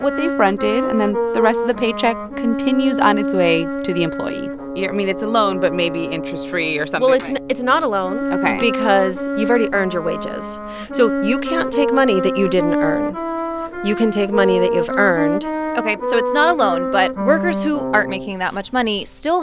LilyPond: \new Staff \with { instrumentName = "bassoon" } { \time 4/4 \tempo 4 = 105 cis'4 c'4 ais4 gis4 | cis'1 | cis1~ | cis2 cis'4 c'4 |
cis'4 gis2 cis'4 | c'8 ais8 c'4 d'4 e'4 | f'4 ais4 c'8 d'8 dis'4 | b4 c'4 g4 c4 | }